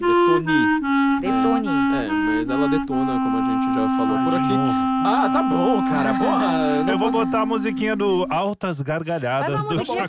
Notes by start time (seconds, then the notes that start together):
0.01 F4
0.44 D#4
0.80 C#4
1.22 C4
1.62 C#4
2.05 D#4
2.44 C#4
2.87 C4